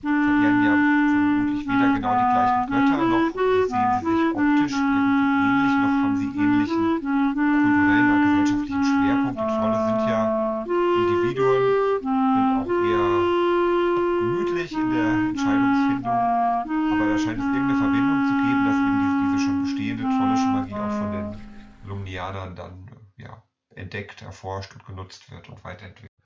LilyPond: \new Staff \with { instrumentName = "clarinet" } { \time 4/4 \tempo 4 = 90 d'2~ d'8 cis'8 b4 | cis'8 e'8 fis'8 b8 e'8 d'8 cis'4~ | cis'4. d'8 e'8 cis'8 d'4~ | d'4 cis'4 a2 |
f'4 g'4 c'4 f'4~ | f'2 dis'4 cis'4 | ais4 dis'4 cis'2~ | cis'2 c'4 gis4 | }